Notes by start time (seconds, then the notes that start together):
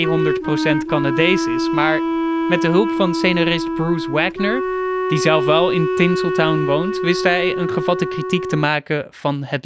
0.00 F#4
0.39 D#4
0.85 E4
4.35 F#4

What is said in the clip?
200% Canadees is. Maar met de hulp van scenarist Bruce Wagner, die zelf wel in Tinseltown woont, wist hij een gevatte kritiek te maken van het